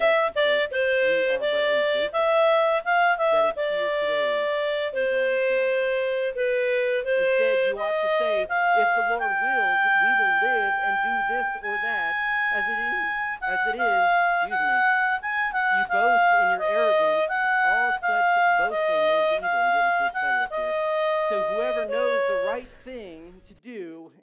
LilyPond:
\new Staff \with { instrumentName = "clarinet" } { \time 4/4 \tempo 4 = 85 e''8 d''8 c''4 d''4 e''4 | f''8 e''8 d''2 c''4~ | c''4 b'4 c''4 dis''4 | f''4 g''2.~ |
g''8 gis''2~ gis''8 fis''8 f''8~ | f''8 fis''4 gis''8 fis''8 f''4 dis''8~ | dis''8 fis''4 f''4 dis''4 f''8~ | f''8 fis''8 dis''2 cis''4 | }